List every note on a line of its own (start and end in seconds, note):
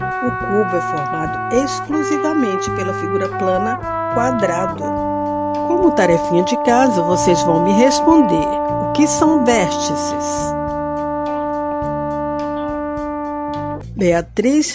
0.00 1.89 F#4
1.90 3.31 G4
3.31 3.79 F#4
3.79 4.74 E4
4.75 13.80 D4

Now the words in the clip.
O cubo é formado exclusivamente pela figura plana quadrado. Como tarefinha de casa, vocês vão me responder: o que são vértices? Beatriz